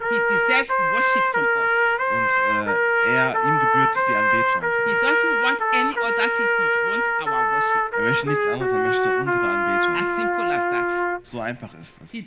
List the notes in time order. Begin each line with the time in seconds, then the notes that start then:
0.00 A#4
0.68 C5
1.33 A#4
1.98 C5
2.66 A#4
3.33 A4
3.95 C5
4.62 A#4
5.59 A4
5.95 A#4
7.25 A4
7.92 A#4
8.26 G#4
8.60 F#4
9.26 F4